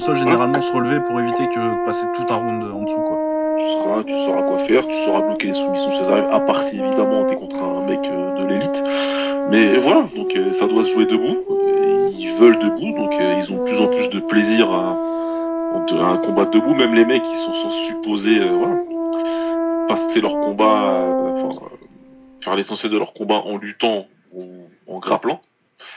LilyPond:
\new Staff \with { instrumentName = "horn" } { \time 4/4 \tempo 4 = 89 f'1 | dis'2 cis'4 dis'4 | cis'2 c'4 cis'4~ | cis'2. fis'4~ |
fis'4 g'4 e'4 d'4 | b4 e'2.~ | e'2. f'4 | e'2 d'8 c'4. | }